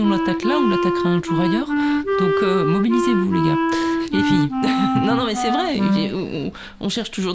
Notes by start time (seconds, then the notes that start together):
0.00 E4
0.40 F4
1.23 E4
1.64 D4
2.04 G4
2.87 F4
3.27 E4
4.08 D4
4.47 C4
5.31 B3
5.72 G3